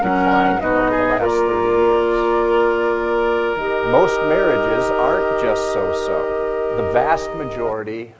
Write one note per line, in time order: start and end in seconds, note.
0.00 0.61 F#3
0.00 0.59 C#4
0.00 0.59 A#4
0.00 0.60 F#5
0.59 1.18 B3
0.59 1.18 D#4
0.59 0.91 F#4
0.59 1.19 D#5
0.91 1.20 G#4
1.18 3.55 A#3
1.18 3.56 F4
1.18 7.73 A#4
1.18 3.56 D5
3.55 7.71 D#3
3.55 7.72 G4
3.55 7.72 D#5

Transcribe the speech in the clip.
declining over the last 30 years. Most marriages aren't just so so, the vast majority